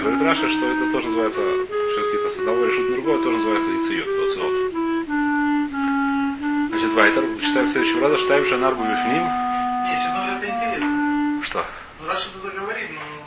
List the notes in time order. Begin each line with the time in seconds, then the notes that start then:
0.00 C#4
0.33 D#4
1.02 E4
1.30 F#4
1.68 G#4
2.34 F#4
3.00 E4
4.03 G4
4.36 F#4
4.71 E4
5.05 D4
5.69 C#4
6.39 D4
6.69 E4
7.40 D4
7.73 E4
8.05 F#4
8.74 B3
10.44 A#3
10.76 D4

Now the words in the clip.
Говорит Раша, что это тоже называется, все-таки это с одного решут на другое, тоже называется яйцеот, отцеот. Значит, Вайтер, читаем в следующем раза, штаем шанарбу вифним. Нет, честно говоря, это интересно. Что? Ну, Раша это говорит, но